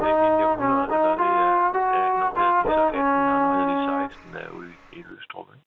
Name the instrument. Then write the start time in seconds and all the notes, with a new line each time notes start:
trombone
0.00 D#4
0.58 C#4
0.90 D#4
1.17 F4
1.73 F#4
2.36 F4
2.67 D#4
2.93 C#4